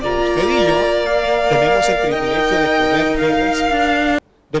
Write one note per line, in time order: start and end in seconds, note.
0.00 2.11 A#3
0.00 1.06 F4
0.00 2.10 D5
0.00 1.05 A#5
1.05 4.18 A#4
1.05 2.10 F5
2.10 3.69 D#4
2.10 3.15 D#5
2.10 3.16 G5
3.17 4.18 F5
3.70 4.18 D4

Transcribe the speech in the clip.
Pero usted y yo tenemos el privilegio de poder ver eso. De